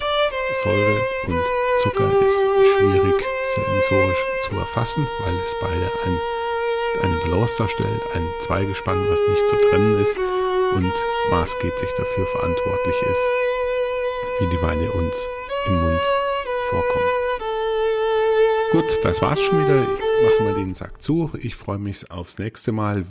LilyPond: \new Staff \with { instrumentName = "violin" } { \time 4/4 \tempo 4 = 93 d''8 c''4. b'4 g'4~ | g'4 c''2 ais'4~ | ais'1~ | ais'4.~ ais'16 gis'2 fis'16~ |
fis'8. ais'4 b'2~ b'16~ | b'1 | cis''4. b'4. a'4~ | a'2 g'4 a'4 | }